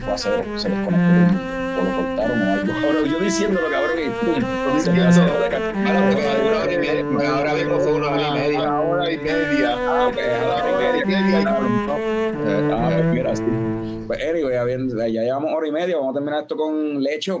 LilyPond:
\new Staff \with { instrumentName = "cello" } { \time 4/4 \tempo 4 = 136 c'8 ais8 gis8 g8 f4 c'4~ | c'4 d'4 dis'4 e'4 | f'4 ais4 c'4 f4 | ais8 a8 g4 a4 d4~ |
d1~ | d4 d'4 b4 ais4 | b4 g4 gis4 a4 | d4 e4 a,2 | }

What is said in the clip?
fue a cero, se desconectó todo el mundo, o lo cortaron o algo. Ahora yo diciéndolo, cabrón, y pum, se fue a cero de ahora, hora y media, ahora mismo fue una hora y media. Una hora y media. Ah, pues, una hora y media y eh, ah, pues mira, sí. Pues anyway, ya, ya, llevamos hora y media, vamos a terminar esto con leche o